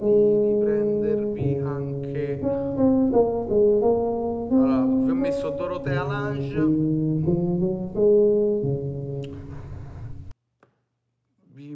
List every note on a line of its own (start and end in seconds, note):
0.00 1.38 G#3
1.40 2.42 C#3
2.42 2.76 C#4
2.76 3.11 C4
3.12 3.47 A#3
3.49 3.81 G#3
3.81 4.50 A#3
4.50 5.18 C4
5.18 5.85 C#4
5.85 6.53 C#3
6.53 7.22 D#3
7.26 7.60 F3
7.60 7.94 F#3
7.95 8.62 G#3
8.62 9.31 C#3